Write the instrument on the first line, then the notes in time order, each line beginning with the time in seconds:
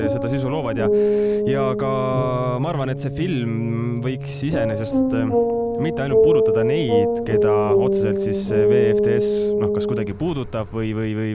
tuba
0.00 C#4
0.76 G#3
2.12 C#3
4.51 C#4
4.91 C4
5.29 A#3
6.09 A3
6.88 A#3
7.28 G#3
7.66 G3
8.48 G#3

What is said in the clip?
seda sisu loovad ja ja ka ma arvan, et see film võiks iseenesest mitte ainult puudutada neid, keda otseselt siis VFTS noh, kas kuidagi puudutab või, või, või,